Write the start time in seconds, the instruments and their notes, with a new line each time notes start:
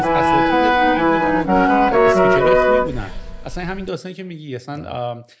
0.00 bassoon E3, clarinet E4, oboe B4, flute G#5
0.49 bassoon B3, flute F#5
0.75 clarinet D#4
0.95 bassoon E3, clarinet E4, flute G#5
1.19 clarinet D#4
1.43 bassoon F#3, clarinet C#4, oboe A#4, flute F#5
1.68 bassoon G#3, oboe B4
1.90 bassoon A#3, clarinet F#4, oboe C#5, flute E5
2.13 bassoon F#3, oboe A#4
2.38 bassoon B3, oboe B4, flute D#5